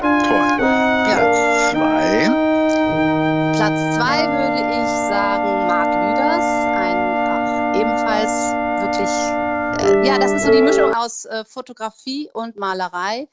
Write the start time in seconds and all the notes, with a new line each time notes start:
0.00 D4 F4 A#4 G#5
0.58 C4 D#4 F#5
1.16 A#3 D4 F5
1.72 D#4 G5
2.89 D#3
4.03 A#3 D4 F5
9.81 G3 E5
10.41 A3 C#4 A4
10.67 G4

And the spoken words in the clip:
Toll. Platz ja. zwei. Platz zwei würde ich sagen Marc Lüders, ein äh, ebenfalls wirklich, äh, ja, das ist so die Mischung aus äh, Fotografie und Malerei.